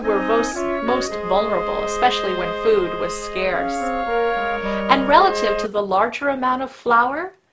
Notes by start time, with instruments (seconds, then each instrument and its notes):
0.00 bassoon C4, clarinet D#4, oboe D#5, flute G#5
0.52 bassoon C#4, clarinet F4, oboe C#5, flute E5
0.83 clarinet F#4, flute D#5
1.08 bassoon G#3, clarinet G#4, oboe C5
3.50 bassoon C#4, oboe C#5, flute F5
3.79 bassoon C4
4.05 bassoon A#3, clarinet A#4
4.35 bassoon G#3
4.60 bassoon G3, flute D#5
5.14 bassoon G#3, clarinet G#4, oboe C5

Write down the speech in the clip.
were most, vulnerable, especially when food was scarce. And relative to the larger amount of flour,